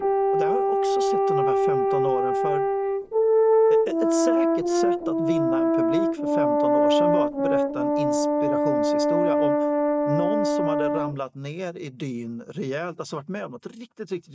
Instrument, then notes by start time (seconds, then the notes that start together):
horn
0.00 G4
3.11 A4
3.87 E4
4.60 F4
5.01 E4
6.16 D4
7.31 C#4
7.69 D4